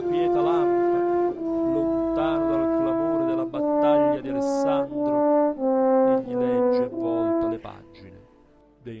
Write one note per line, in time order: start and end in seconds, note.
0.00 1.35 F4
1.36 3.52 E4
3.52 4.20 D4
4.21 4.88 C#4
4.89 5.56 D4
5.56 6.23 C4
6.23 6.91 B3
6.92 7.59 E4